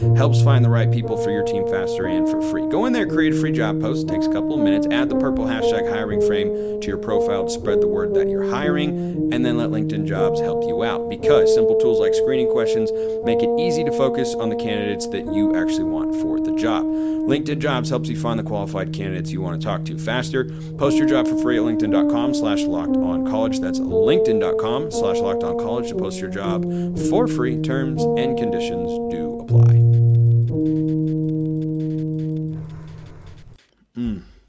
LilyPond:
\new Staff \with { instrumentName = "tuba" } { \time 4/4 \tempo 4 = 59 ais,4 ais4 dis'4 dis4 | dis'8 d'8 c'8 ais8 gis4 ais8 gis8 | g8 f8 dis4 ais4 a4~ | a4 ais2 dis'4~ |
dis'4 dis2.~ | dis8 dis'4 d'4 c'4 a8~ | a8 ais4 fis8 f8 dis4 ais8~ | ais4 ais,4 dis2 | }